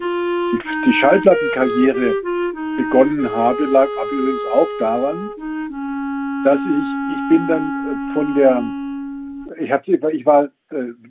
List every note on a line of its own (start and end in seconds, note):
0.00 0.63 F4
0.63 1.26 D#4
1.27 1.57 A#4
1.57 1.89 G#4
1.91 2.22 G4
2.22 2.52 F4
2.52 3.16 D#4
3.16 5.37 G#4
5.37 5.68 D#4
5.68 9.47 C#4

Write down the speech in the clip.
die, die Schallplattenkarriere begonnen habe, lag aber übrigens auch daran, dass ich, ich bin dann äh, von der, ich, hab, ich war äh,